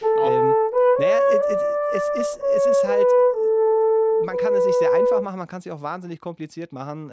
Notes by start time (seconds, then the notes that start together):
0.01 A4
0.72 B4
0.95 C#5
1.40 D5
2.39 C#5
2.86 B4
3.33 A4
4.30 B4